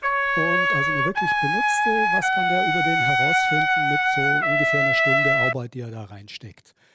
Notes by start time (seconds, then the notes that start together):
0.02 C#5
1.14 G#5
2.22 F#5
4.41 E5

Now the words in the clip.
und also eine wirklich benutzte, was kann der über den herausfinden mit so ungefähr einer Stunde Arbeit, die er da reinsteckt?